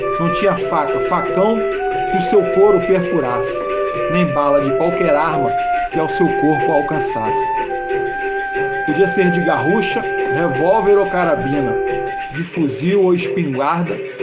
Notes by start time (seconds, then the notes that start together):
0.00 D5
0.61 E5
1.77 F#5
2.34 E5
2.94 C#5
3.53 D5
4.66 E5
5.29 F5
5.90 G5
7.07 A5
7.67 G5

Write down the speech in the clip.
Não tinha faca, facão que o seu couro perfurasse, nem bala de qualquer arma que ao seu corpo alcançasse. Podia ser de garrucha, revólver ou carabina, de fuzil ou espingarda